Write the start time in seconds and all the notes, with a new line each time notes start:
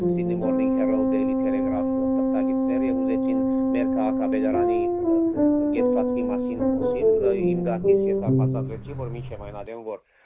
0.00 F3
0.41 C4
4.53 F4
5.02 E4
5.36 D4
5.76 B3
6.58 C4
6.80 B3
6.99 A3
7.20 G3
7.39 F3
7.82 G3
8.26 C3